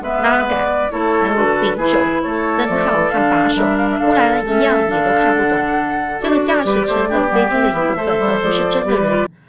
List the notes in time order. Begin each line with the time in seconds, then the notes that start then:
0.00 G#3 B3 B4 E5
0.48 D5
0.90 A3 E4 A4 C#5
1.33 D3 F#4 B4
1.77 E3 E4 G#4
2.22 A3 A4 C#5
2.65 F3 A3 D5
2.91 E3
3.09 D3 D4 F5
3.54 G3 A#4 E5
3.77 F5
3.90 E5
3.98 D3 A4 F5
4.44 A3 C#4 E5
4.86 D3 D4 F5
5.33 F#5
6.19 D4 F#4 D5
6.62 G3 G4 B4
6.86 A3 C5
7.08 B3 D4 G4
7.28 G3 B3
7.49 C4 E5
7.73 B3 E4
7.95 A3 A4 C5
8.19 G3
8.41 F3 D5
8.84 G3 G4 B4
9.07 F4